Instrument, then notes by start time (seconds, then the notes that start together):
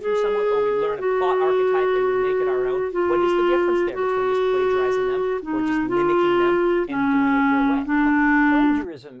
clarinet
0.00 G#4
0.98 F#4
2.92 F4
3.93 F#4
5.42 D#4
5.88 F4
6.88 C#4
7.85 D4